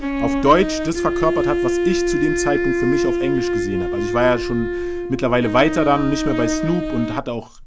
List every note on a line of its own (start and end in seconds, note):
0.00 0.45 C#4
0.45 0.90 D#4
0.94 5.40 F4
5.40 7.18 D#4